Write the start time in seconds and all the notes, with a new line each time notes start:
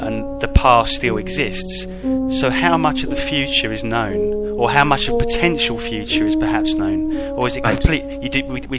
0.00 C#4
1.04 F#3
2.02 C4
3.07 C#4
4.07 G#3
5.06 A#3
6.11 D#4
7.11 C#4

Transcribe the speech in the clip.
and the past still exists. So how much of the future is known, or how much of potential future is perhaps known, or is it complete? Do, we, we